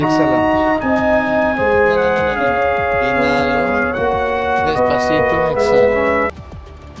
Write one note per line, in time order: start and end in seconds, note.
0.00 0.79 D#4
0.00 0.77 F#4
0.00 1.56 D#5
0.00 0.79 A#5
0.77 1.60 C4
0.77 1.56 D#4
0.77 1.96 G#5
1.56 2.37 G#3
1.56 3.94 G#4
1.56 2.35 C5
1.96 2.35 F#5
2.35 3.15 C#4
2.35 4.74 C#5
2.35 3.93 F5
3.15 3.94 B3
3.93 4.75 A#3
3.93 5.51 F#4
3.93 4.72 F#5
4.74 5.15 B3
4.74 6.30 B4
4.74 5.52 D#5
5.16 5.54 A#3
5.51 6.30 G#3
5.51 5.91 B3
5.51 6.30 E5
5.91 6.30 C#4